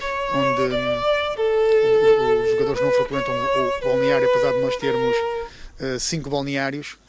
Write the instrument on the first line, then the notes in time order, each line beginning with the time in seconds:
violin
0.00 C#5
0.71 D5
1.36 A4
2.74 B4
3.13 C#5
3.81 B4
4.79 A#4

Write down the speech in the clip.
onde hum, os, jogadores não frequentam o, balneário, apesar de nós termos uh, cinco balneários.